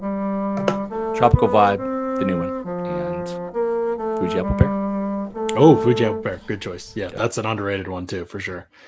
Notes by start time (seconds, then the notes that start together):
0.00 G3
0.89 A3
1.32 B3
1.76 C4
2.64 F3
3.53 A#3
3.96 A3
4.40 G3
5.33 A3